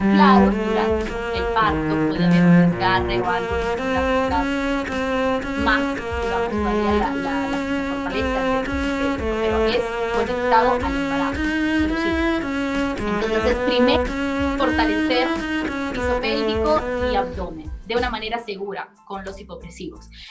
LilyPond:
\new Staff \with { instrumentName = "cello" } { \time 4/4 \tempo 4 = 111 g4 a4 ais4 dis4 | f4 ais,4 ais4 c'4 | cis'4 c'4 cis'4 ais4 | gis4 cis'2 c'4 |
cis'4 a4 ais4 b4 | cis'4 dis'4 e'4 cis'4 | gis8 a8 b4 cis'4 dis'4 | e'8 dis'8 cis'8 b8 a4 b4 | }